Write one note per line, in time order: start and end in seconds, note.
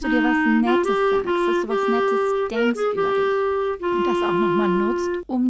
0.01 0.64 D#4
0.64 0.84 F4
0.84 1.24 G4
1.24 1.66 F4
1.67 2.51 G4
2.52 2.73 A#4
2.74 2.95 G#4
2.95 3.79 G4
3.79 5.23 F4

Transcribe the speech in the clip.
du dir was Nettes sagst, dass du was Nettes denkst über dich und das auch nochmal nutzt, um